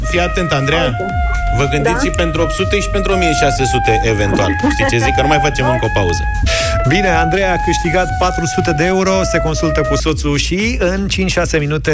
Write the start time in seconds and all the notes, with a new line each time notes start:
0.02 D#5
0.91 F5
1.90 D#5
3.09 F5
3.57 G5
4.06 G#5
5.00 G5
5.48 G#5
6.45 E5
6.88 F#5
7.41 G#5
7.84 F#5
9.03 E5
9.52 D#5